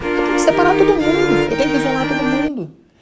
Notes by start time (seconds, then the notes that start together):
0.00 A#3 D4 F4 A#4
0.49 D#3 D#4 G4
0.99 D3 F4 A#4 F5
1.49 D#3 D#4 G5
2.00 D4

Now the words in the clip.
eu tenho que separar todo mundo, eu tenho que isolar todo mundo.